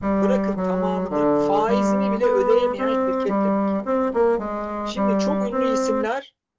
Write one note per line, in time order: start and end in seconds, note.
0.01 0.56 G3
0.56 1.09 F#3
1.09 1.64 D3
1.67 2.20 G3
2.20 2.75 B3
2.77 3.28 C4
3.28 3.83 G3
3.85 4.12 C4
4.13 4.38 A#3
4.38 4.93 G#3
4.95 5.50 G3
5.50 6.05 C4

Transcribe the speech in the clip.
bırakın tamamını faizini bile ödeyemeyen şirket demek. Şimdi çok ünlü isimler